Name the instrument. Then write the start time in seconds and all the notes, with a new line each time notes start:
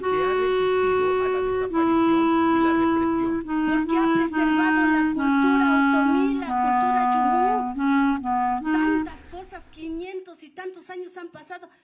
clarinet
0.00 F#4
1.70 E4
3.44 D#4
3.85 E4
4.29 D#4
5.15 C#4
6.45 B3
7.75 C#4
8.20 B3
8.61 D#4